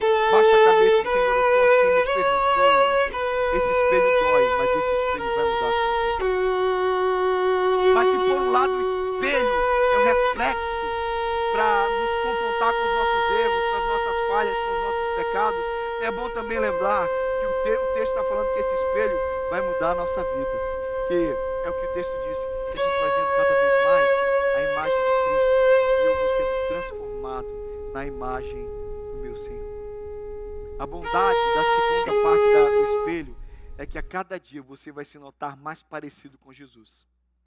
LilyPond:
\new Staff \with { instrumentName = "violin" } { \time 4/4 \tempo 4 = 58 a'4 b'4 cis''4 b'4~ | b'4 ais'4 fis'2~ | fis'4 b'4 ais'2~ | ais'1 |
c''1~ | c''2 cis''2 | c''2 gis'2~ | gis'2 ais'4 gis'4 | }